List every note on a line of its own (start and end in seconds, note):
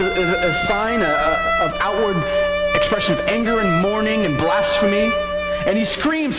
0.00 0.85 F5
0.86 1.71 E5
1.71 3.42 D5
3.45 3.83 E5
3.83 5.97 D5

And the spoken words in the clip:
a, a sign of outward expression of anger and mourning and blasphemy. And he screams,